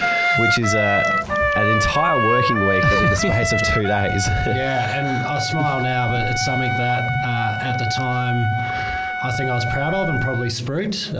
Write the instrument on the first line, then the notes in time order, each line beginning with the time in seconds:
trumpet
0.00 F5
0.62 E5
1.29 D5
1.93 C#5
2.54 D5
3.18 E5
3.83 F#5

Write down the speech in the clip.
which is a, an entire working week within the space of two days. yeah, and I smile now, but it's something that uh, at the time I think I was proud of and probably spruiked.